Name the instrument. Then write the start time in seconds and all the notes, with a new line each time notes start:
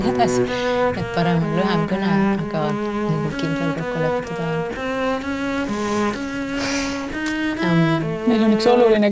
cello
0.00 B2
0.47 B3
0.95 A#3
1.41 G#3
1.91 G3
2.38 G#3
3.30 C#4
3.78 B3
4.23 A#3
4.76 C4
5.21 C#4
5.67 G#3
6.14 C#4
7.12 D#4
7.57 E4
8.01 A3